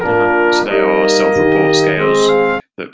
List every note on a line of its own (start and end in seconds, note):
0.00 0.69 A#3
0.00 0.67 D4
0.00 0.68 F4
0.00 0.65 A#4
0.68 1.34 G3
0.68 1.97 A#3
0.68 1.32 D#4
0.68 2.28 D#5
1.32 1.96 D#3
1.32 1.94 G4
1.94 2.60 G#3
1.94 2.60 C4
1.94 2.58 G#4
2.28 2.60 F5